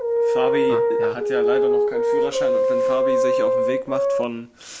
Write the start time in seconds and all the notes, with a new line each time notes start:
0.00 A#4
1.17 G#4
1.92 A#4
2.32 C5
3.86 C#5